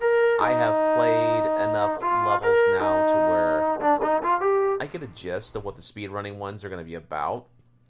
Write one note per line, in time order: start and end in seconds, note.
0.00 0.40 A#4
0.40 2.00 D#4
2.01 2.41 F4
2.42 2.80 A#4
2.80 3.80 D#4
3.80 4.00 D4
4.02 4.22 D#4
4.23 4.40 F4
4.40 4.80 G4